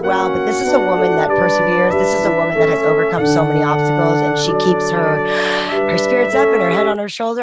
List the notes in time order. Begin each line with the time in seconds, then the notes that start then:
0.00 A#3 C#4 F#4 F#5
0.64 B3 D4
0.95 A3
1.27 G3 B4 D5
1.57 F#3
1.90 G3 E5
2.21 E3
2.54 A3 C#4 A4
3.16 D3 D4 F#5
4.45 F#3 D5
5.67 G3 B4 E5
6.30 A3 C#4 A4
6.65 G4